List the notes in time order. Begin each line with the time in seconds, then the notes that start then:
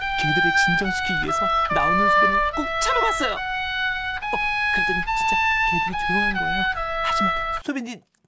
0.00 G5
0.83 F#5
1.27 E5
1.69 D5
2.52 E5
3.36 F#5
4.21 G#5
5.06 A5
5.92 G#5
6.34 F#5
6.75 E5